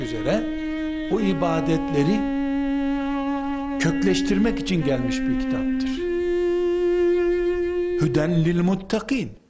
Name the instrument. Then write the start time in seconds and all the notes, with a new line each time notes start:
viola
0.00 D#4
1.17 C#4
4.79 C4
5.97 F4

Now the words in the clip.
üzere o ibadetleri kökleştirmek için gelmiş bir kitaptır. Hüden lil muttakin.